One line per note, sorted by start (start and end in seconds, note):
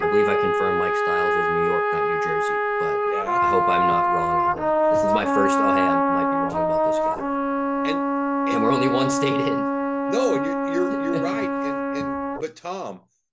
0.00 3.25 G#4
3.25 4.56 F4
4.57 5.21 D#4
5.21 6.52 C#4
6.52 7.17 D#4
7.19 12.40 C#4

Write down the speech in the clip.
I believe I confirmed Mike Styles is New York, not New Jersey. But yeah, I hope I'm not wrong on that. This is my first. Oh, hey, I might be wrong about this guy. And and, we're only one state in. No, and you're you're you're right. And and but Tom,